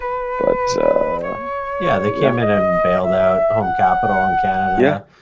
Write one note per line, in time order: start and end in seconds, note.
0.00 1.20 B4
1.22 2.40 C#5
2.40 3.00 D#5
3.02 3.60 E5
3.60 4.80 F#5